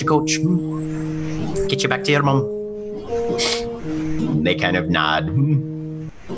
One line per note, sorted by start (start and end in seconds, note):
0.00 1.52 D#3
1.52 2.27 G3
2.27 3.03 G#3
3.08 3.80 A#3
3.80 6.08 D#3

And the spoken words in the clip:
a coach. Get you back to your mum. They kind of nod.